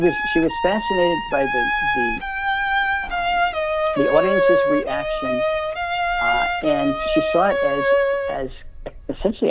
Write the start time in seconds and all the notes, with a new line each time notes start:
0.00 G#5
0.48 A#5
1.31 G#5
2.21 G5
3.10 F5
3.53 D#5
3.95 C#5
4.87 D#5
5.75 F5
6.63 D#5
7.50 C#5